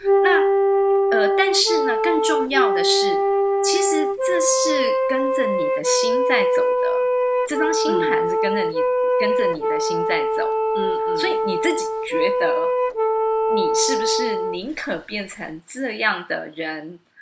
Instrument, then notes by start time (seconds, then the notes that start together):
saxophone
0.00 G4
1.63 A4
2.50 G4
4.17 C5
5.81 B4
7.49 A4
8.72 B4
9.59 A4
12.09 B4
12.93 A4